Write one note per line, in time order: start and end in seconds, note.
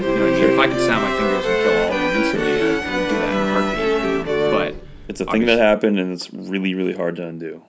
0.00 0.93 C3
0.00 0.74 E4
0.00 0.94 G4
0.00 0.69 C5
0.69 0.96 F4
0.69 0.93 D5
0.93 1.17 C4
0.93 1.43 G4
0.93 1.87 C5
0.93 1.41 E5
1.20 1.43 B3
1.43 1.88 A3
1.43 1.89 A4
1.43 1.90 F#5
1.87 2.12 B3
1.87 2.12 D4
1.87 2.34 B4
1.87 2.37 G5
2.12 2.35 C#4
2.12 2.36 E4
2.35 2.59 D4
2.35 2.59 F#4
2.35 2.82 A4
2.35 3.30 F#5
2.59 2.83 C#4
2.59 2.81 E4
2.81 3.08 B3
2.81 3.74 D4
2.81 3.77 B4
3.08 3.29 A3
3.29 3.75 G3
3.29 4.24 E5
3.75 4.21 A3
3.75 4.22 C#4
3.75 4.00 A4
4.02 4.25 G4
4.25 4.72 D3
4.25 4.72 A3
4.25 4.74 F#4
4.25 4.72 D5